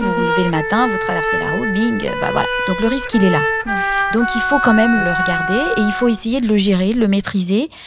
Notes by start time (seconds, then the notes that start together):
0.00 A#4
0.52 A4
2.06 B4
3.12 A4
3.66 G4
4.18 F#4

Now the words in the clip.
Vous vous mhm. levez le matin, vous traversez la route, bing, bah voilà. Donc le risque, il est là. Donc il faut quand même le regarder et il faut essayer de le gérer, de le maîtriser,